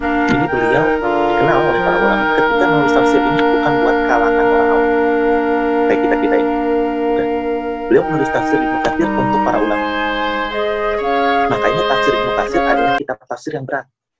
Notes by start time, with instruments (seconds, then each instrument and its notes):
0.00 bassoon A#3, clarinet D4, oboe A#4, flute F5
0.47 bassoon D#3, clarinet D#4, flute G5
1.00 bassoon D3, clarinet F4, flute F5
1.50 bassoon D#3, flute G5
1.76 bassoon F3
1.98 bassoon G3, clarinet D#4
2.26 bassoon D#3
2.48 bassoon A#3, clarinet D4, flute F5
7.98 bassoon D#4, clarinet D#4, flute G5
8.98 bassoon G3, flute A#5
9.51 bassoon G#3, oboe C5, flute G#5
10.49 clarinet G#4, flute D#5
10.97 bassoon C#4, oboe C#5, flute F5
11.49 bassoon G#3, oboe C5, flute D#5
12.48 bassoon C#4, oboe C#5, flute F5
12.76 oboe C5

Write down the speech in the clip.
ini beliau dikenal oleh para ulama ketika menulis tafsir ini bukan buat kalangan orang awam. Kayak kita-kita ini. Bukan. Beliau menulis tafsir Ibnu Katsir untuk para ulama. Makanya tafsir Ibnu Katsir adalah kitab tafsir yang berat.